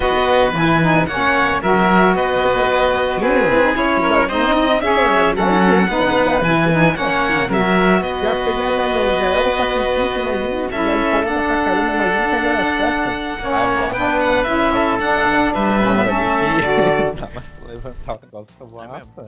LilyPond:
<<
  \new Staff \with { instrumentName = "violin" } { \time 4/4 \tempo 4 = 112 dis''4 gis''4 fis''4 e''4 | dis''2 b'4 cis''4 | dis''4 e''4 fis''2 | gis''4 fis''4 e''4 dis''4~ |
dis''1 | e''4 fis''2.~ | fis''2 g''8 fis''8 e''4 | fis''4 e''2 d''4 | }
  \new Staff \with { instrumentName = "oboe" } { \time 4/4 b'2 cis''4 ais'4 | b'2 gis'4. ais'8 | c''8 dis''8 cis''4 a'4 b'4~ | b'4 cis''4 ais'4 b'4~ |
b'1 | a'1~ | a'4 cis''4 b'4. a'8~ | a'4 b'4 a'2 | }
  \new Staff \with { instrumentName = "saxophone" } { \time 4/4 fis'4 e'8 dis'8 cis'4 fis'4~ | fis'2~ fis'8 e'16 dis'16 e'4 | dis'4 gis'4 cis'4 dis'4 | e'8 dis'8 cis'4 fis'2~ |
fis'1 | e'4 d'2.~ | d'4 cis'4 d'4 e'4 | d'4. cis'16 b16 cis'4 fis'4 | }
  \new Staff \with { instrumentName = "cello" } { \time 4/4 b4 e4 ais4 fis4 | b2 c'4 cis'4 | c'4 cis'4 fis4 b4 | e4 ais4 fis4 b4~ |
b1 | cis'4 d'2.~ | d'4 ais4 b4 cis'4 | d'4 g4 a4 d4 | }
>>